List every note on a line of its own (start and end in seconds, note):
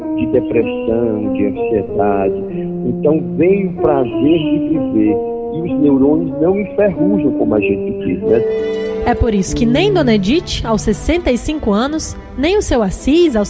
0.00 0.61 D#4
0.61 1.23 B3
1.23 1.55 C4
1.56 1.87 A#3
1.88 2.19 G#3
2.20 2.49 G3
2.49 3.76 F3
3.77 4.09 F4
4.11 4.41 E4
4.41 4.72 D4
4.74 5.05 C4
5.06 5.67 A#3
5.67 6.29 C4
6.29 6.92 C#4
6.96 7.58 D4
7.58 8.20 G3
8.20 9.46 A3
9.47 10.10 D3